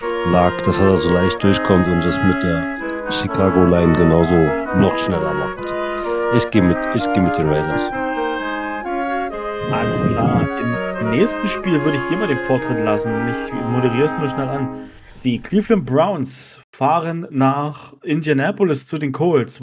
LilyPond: <<
  \new Staff \with { instrumentName = "flute" } { \time 4/4 \tempo 4 = 129 cis''4 c''4 cis''4 dis''4 | e''2 b'4 cis''4 | dis''4 e''4 dis''4 cis''4 | dis''4 d''4 dis''4 f''4 |
g''2 gis''4 f''4 | dis''2 f''8 fis''16 dis''4~ dis''16~ | dis''4 cis''4. c''8 ais'4~ | ais'8 gis'2.~ gis'8 | }
  \new Staff \with { instrumentName = "oboe" } { \time 4/4 ais'4. a'8 ais'4 gis'4~ | gis'2~ gis'8 fis'8 e'4 | a'4 gis'4 fis'8 gis'8 ais'4 | b'4 ais'4 gis'8 g'8 f'4 |
ais'4 c''2 cis''4 | c''2 cis''4. c''16 ais'16 | c''4 gis'2. | g'4 dis'2. | }
  \new Staff \with { instrumentName = "clarinet" } { \time 4/4 f'2. dis'4 | cis'2 e'8 dis'8 cis'4 | fis'4 b8 cis'8 dis'8 e'8 fis'4 | f'2 dis'4 ais'8 gis'8 |
g'8 f'8 dis'2 f'8 fis'8 | gis'2. ais'8 fis'8 | dis'8. fis'16 f'2 dis'4 | cis'4 c'2. | }
  \new Staff \with { instrumentName = "bassoon" } { \time 4/4 ais4 f4 ais4 c'4 | cis'2 gis4 a4 | gis8 fis8 gis8 ais8 b4 fis4 | gis4 ais4 c'4 d'4 |
dis'8 d'8 c'8 ais8 gis4 cis'4 | gis2 cis'4 fis4 | gis4 cis2 dis4~ | dis4 gis,2. | }
>>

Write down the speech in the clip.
lag, dass er da so leicht durchkommt und das mit der Chicago Line genauso noch schneller macht. Ich gehe mit ich gehe mit den Raiders. Alles klar. Im nächsten Spiel würde ich dir mal den Vortritt lassen. Ich moderiere es nur schnell an. Die Cleveland Browns fahren nach Indianapolis zu den Colts.